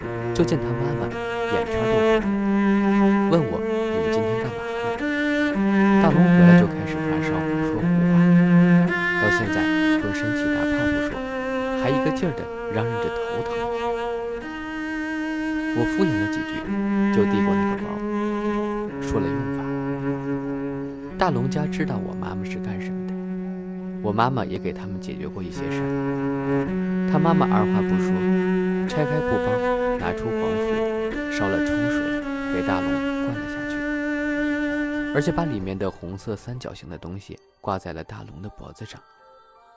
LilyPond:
\new Staff \with { instrumentName = "cello" } { \time 4/4 \tempo 4 = 54 ais,4 ais8 a8 g4 a4 | ais8 d'8 g8 f8 dis4 f4 | f'8 dis'8 d'4 c'4 ais4~ | ais4 dis'2 g4 |
gis4 cis2 fis4~ | fis2. cis4 | fis2 b4 a4 | d'4 cis'4 d'2 | }